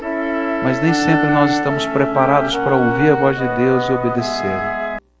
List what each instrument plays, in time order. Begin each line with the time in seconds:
0.00 bassoon C#4, clarinet E4, oboe A4, flute E5
0.84 clarinet D4, bassoon D4, flute F#5
1.66 bassoon A3, clarinet C#4, flute E5
2.13 oboe G4
2.50 bassoon A#3, oboe F#4, flute F#5
3.35 clarinet B3, bassoon B3, flute D#5
4.16 bassoon G#3, oboe G#4, flute E5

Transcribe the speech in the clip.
Mas nem sempre nós estamos preparados para ouvir a voz de Deus e obedecê-lo.